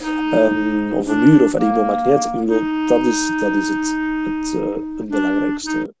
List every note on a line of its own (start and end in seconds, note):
0.00 1.04 D#4
1.04 1.56 D4
1.56 2.46 A#3
2.46 5.07 D#4
5.08 5.60 D4
5.63 5.86 D#4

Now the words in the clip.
um, of een uur, of ik bedoel, maakt niet uit. Ik bedoel, dat, is, dat is het het, uh, het belangrijkste.